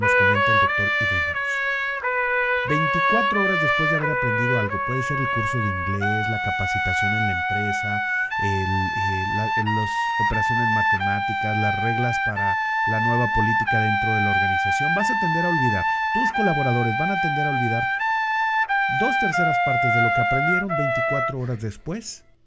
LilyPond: \new Staff \with { instrumentName = "trumpet" } { \time 4/4 \tempo 4 = 90 b'8 cis''8 d''4 cis''4 b'4 | cis''4 d''4 b'4 cis''4~ | cis''4 fis''2.~ | fis''8 a''2 ais''4 a''8~ |
a''8 g''2 a''4.~ | a''8 g''2 a''4.~ | a''8 g''2~ g''8 a''4 | g''4 f''2 e''4 | }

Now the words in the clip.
nos comenta el doctor Edenhouse. 24 horas después de haber aprendido algo, puede ser el curso de inglés, la capacitación en la empresa, eh, las operaciones matemáticas, las reglas para la nueva política dentro de la organización, vas a tender a olvidar, tus colaboradores van a tender a olvidar dos terceras partes de lo que aprendieron 24 horas después